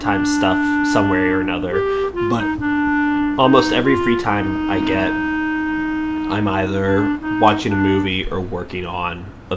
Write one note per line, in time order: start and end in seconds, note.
0.00 1.69 D4
1.69 2.12 G4
2.12 2.34 F4
2.36 2.57 D#4
2.57 3.40 D4
3.40 3.81 D#4
3.81 4.24 F4
4.25 6.80 D#4
6.82 7.18 D4
7.18 7.61 D#4
7.66 8.09 D4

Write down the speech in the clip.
time stuff somewhere or another. But almost every free time I get, I'm either watching a movie or working on